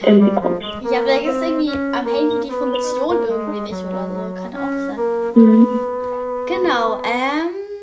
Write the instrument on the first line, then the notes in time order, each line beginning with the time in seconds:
bassoon
0.01 G#3
0.19 G3
0.40 F3
0.61 G#3
0.83 A#3
1.23 C4
1.65 C#4
2.04 A#3
2.48 B3
3.08 A#3
3.28 G#3
3.69 F#3
4.52 C#4
4.96 A#3
5.33 B3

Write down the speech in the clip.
Irgendwie komisch. Ja, vielleicht ist irgendwie am Handy die Funktion irgendwie nicht oder so, kann auch sein. Mhm. Genau, ähm,